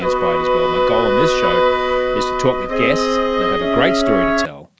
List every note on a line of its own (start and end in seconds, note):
0.00 2.67 B3
0.00 2.69 F#4
0.00 2.69 B4
0.00 3.59 D#5
2.67 3.57 C4
2.67 4.45 G#4
2.67 4.03 D#5
3.58 4.45 C#4
3.58 4.45 E5
4.04 4.45 C#5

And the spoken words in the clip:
inspired as well. My goal on this show is to talk with guests that have a great story to tell,